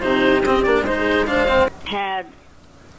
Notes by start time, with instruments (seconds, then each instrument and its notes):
0.00 bassoon C3, cello D#4, horn G4, oboe C5
0.43 bassoon C4, cello C4, oboe D#5
0.63 bassoon A#3, cello D4, oboe D5
0.82 bassoon G#3, cello D#4, horn C5, oboe C5
0.97 horn G#4
1.26 cello D4, horn C5, oboe F5
1.47 cello C4